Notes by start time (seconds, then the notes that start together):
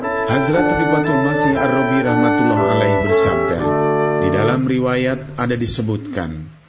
0.00 C#4 E4 A4 A5
0.28 G5
0.53 D4 F#5
1.04 C#4 E4 A5
1.26 D4
1.54 E4 G5
2.04 D4 F#5
2.56 G3 B4 E5
3.06 A3 C#4 A4
3.29 G4
3.56 D3 A3 F#4 D5